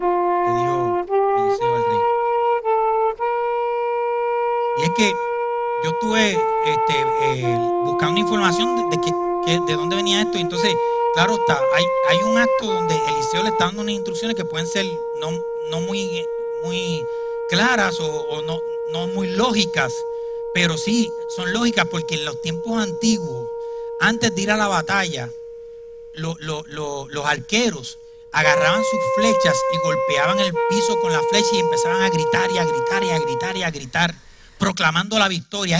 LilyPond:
\new Staff \with { instrumentName = "saxophone" } { \time 4/4 \tempo 4 = 57 f'4 g'8 ais'4 a'8 ais'4~ | ais'2 a'4 f'4~ | f'2 ais'4 c''4 | a'4 ais'2.~ |
ais'1~ | ais'1~ | ais'2. c''4~ | c''4 ais'2. | }